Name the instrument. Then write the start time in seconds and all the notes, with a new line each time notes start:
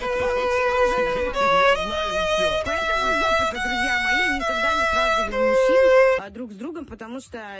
violin
0.00 B4
1.33 C#5
1.75 D#5
2.65 E5
3.54 F#5
4.39 E5
5.31 C5